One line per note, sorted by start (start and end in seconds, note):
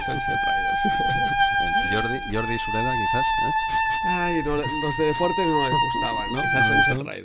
0.00 2.31 G5
2.34 4.62 A5
4.62 6.35 A#5
6.36 6.93 G5